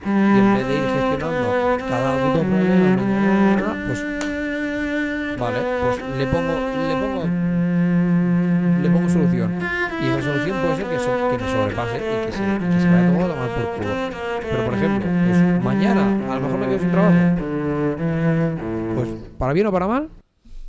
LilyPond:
\new Staff \with { instrumentName = "cello" } { \time 4/4 \tempo 4 = 100 g4 c'4 b4 c'4 | fis4 g4 d'2~ | d'4 b4 c'2 | f1 |
f'8 e'8 d'8 c'8 b4 c'8 ais8 | a8 g8 f4 ais4 c'8 ais8 | a8 g8 f4 g4 c4 | f4 d4 e4 a,4 | }